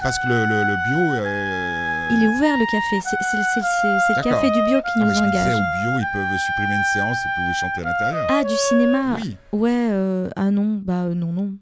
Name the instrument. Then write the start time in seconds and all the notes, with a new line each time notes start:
clarinet
0.00 F#5
1.23 G#5
2.42 A#5
3.04 F#5
3.62 F5
4.21 D#5
4.83 F5
6.00 G5
7.83 F5
8.12 D#5
8.42 C#5